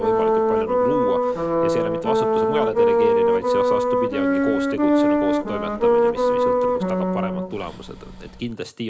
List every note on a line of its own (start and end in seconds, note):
0.00 0.66 A3
0.66 1.34 B3
1.35 2.03 E3
2.03 2.71 A3
2.74 3.41 A#3
3.41 4.09 B3
4.10 4.76 C#4
4.76 5.44 D4
5.44 5.78 G#3
5.79 6.13 A#3
6.14 6.79 B3
6.79 7.48 F#3